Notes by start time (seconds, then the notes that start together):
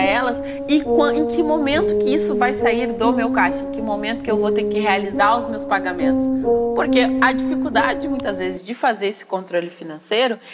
0.00 C#4
0.85 A#3
1.74 G#3
2.58 A#3
3.02 C4
3.45 C#4
4.27 G#3
5.13 C#4
5.99 C4
6.43 A#3
6.85 C4
7.74 C#4